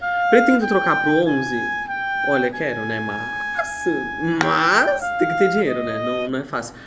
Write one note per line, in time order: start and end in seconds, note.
0.00 0.60 F5
0.60 1.23 G5
1.25 1.87 G#5
1.87 2.50 G5
2.51 4.39 G#5
4.39 5.00 G5
5.00 5.64 F5
5.66 6.29 D#5